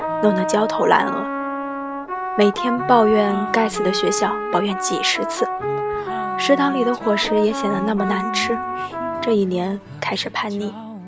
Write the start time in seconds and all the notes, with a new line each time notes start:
0.00 D#4
0.94 C#4
2.08 F#4
2.55 F4
2.78 F#4
3.74 G#4
4.68 F#4
5.14 E4
5.37 F#4
5.60 G#4
6.06 F#4
7.00 E4
7.25 D#4
7.48 C#4
7.97 F#4
8.91 E4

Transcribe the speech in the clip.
弄得焦头烂额，每天抱怨该死的学校，抱怨几十次，食堂里的伙食也显得那么难吃。这一年开始叛逆，